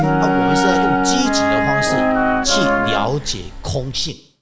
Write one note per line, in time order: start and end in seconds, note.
0.00 1.21 F#3
0.00 1.84 C#4
0.00 1.23 A#4
0.00 1.24 F#5
1.21 1.83 G#3
1.21 2.14 G#4
1.21 2.43 D#5
1.85 2.46 G#2
1.85 2.46 C4
2.14 2.45 F#4
2.43 3.08 C#3
2.43 3.07 G#3
2.43 3.09 F4
2.43 3.04 C#5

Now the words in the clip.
啊，我们是要用积极的方式去了解空性。